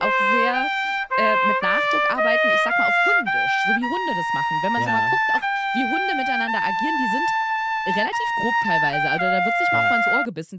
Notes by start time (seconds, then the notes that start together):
0.00 C5
0.53 G5
1.10 C5
1.61 D5
2.16 D#5
2.69 F5
3.25 G5
3.81 A#5
4.86 A5
5.41 G5
6.47 A5
8.11 A#5
8.64 A5
8.92 G5
9.19 F5